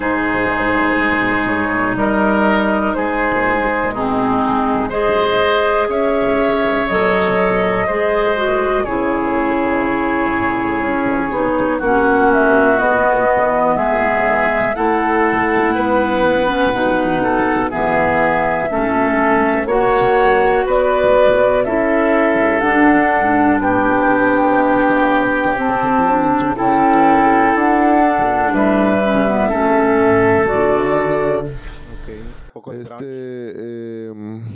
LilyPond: <<
  \new Staff \with { instrumentName = "flute" } { \time 4/4 \tempo 4 = 61 c''4. cis''8 dis''4 c''4 | gis'4 dis''4 e''4 dis''4~ | dis''4 cis''2. | fis''8 e''8 dis''4 e''4 fis''4~ |
fis''2 e''2 | fis''4 d''4 e''4 fis''4 | g''2 a''4 g''4 | fis''4 e''2 d''4 | }
  \new Staff \with { instrumentName = "oboe" } { \time 4/4 gis'2 ais'4 gis'4 | dis'4 c''4 cis''2 | c''4 gis'2. | fis'2 gis'4 a'4 |
b'4. a'8 gis'4 a'4 | cis''4 b'4 a'2 | g'2. a'4~ | a'4 b'4 a'2 | }
  \new Staff \with { instrumentName = "clarinet" } { \time 4/4 dis'1 | c'4 gis'2 a'4 | gis'8 fis'8 e'2~ e'8 dis'8 | cis'4 b2 e'4~ |
e'8. cis'16 dis'4 b4 cis'4 | fis'2 e'4 d'4~ | d'2 c'8 d'8 e'4~ | e'8 d'4 cis'16 b16 cis'4 fis'4 | }
  \new Staff \with { instrumentName = "bassoon" } { \time 4/4 gis,4 gis4 g4 gis4~ | gis2 cis'4 fis4 | gis4 cis2 cis'8 b8 | ais4 b4 gis4 a4 |
b4 b,4 e4 a4 | ais4 b4 cis'4 d'4 | b2 c'4 cis'4 | d'4 g4 a4 d4 | }
>>